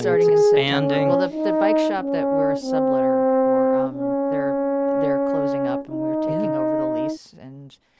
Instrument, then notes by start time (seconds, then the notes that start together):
horn
0.00 G#4
0.66 C#4
1.30 D#4
1.96 C#4
2.61 C4
3.90 C#4
5.88 D#4